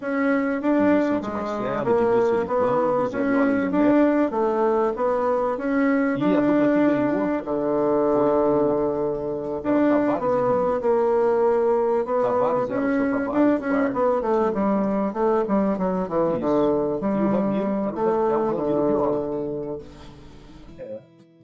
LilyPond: \new Staff \with { instrumentName = "bassoon" } { \time 4/4 \tempo 4 = 97 cis'4 d'4 gis4 ais4 | b4 cis'4 d'4 a4 | b4 cis'4 d'2 | d2.~ d8 d'8~ |
d'8 b4 ais2 b8~ | b8 cis'4 d'8 cis'8 b8 a8 g8~ | g8 a8 g8 fis8 e8 d4 g8~ | g4 a4 d2 | }